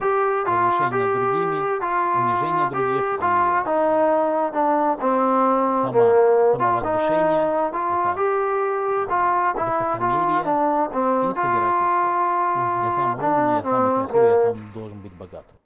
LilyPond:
\new Staff \with { instrumentName = "trombone" } { \time 4/4 \tempo 4 = 132 g'4 f'4 g'2 | f'2 g'4 f'4 | dis'2 d'4 c'4~ | c'4 ais4. f'8 dis'4~ |
dis'4 f'4 g'2 | f'4 e'4 f'4 d'4 | c'4 f'2.~ | f'4 d'4 c'4 ais4 | }